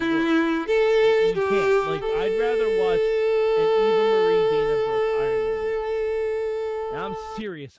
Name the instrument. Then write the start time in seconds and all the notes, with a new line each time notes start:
violin
0.00 E4
0.67 A4
1.34 G4
2.01 A4